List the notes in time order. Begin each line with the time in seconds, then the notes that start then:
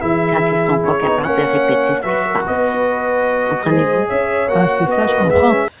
0.00 E3 E4 G#4 E5
0.83 C#4 C#5
1.01 B3 D#4
1.22 A#3 C#4 C#5 F#5
2.02 F#3 F#4 B4 E5
2.27 A#4
2.45 B3 B4 D#5
3.63 G#3 G#4 C5
4.06 C#4 C#5 E5
4.48 A#3 F#4 F#5
4.86 B3 B4 D#5
5.05 A#3
5.27 G#3 B3 E5
5.50 C#4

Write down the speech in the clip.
quand ils sont pas capables de répéter ce qui se passe. Comprenez-vous? Ah, c'est ça, je comprends.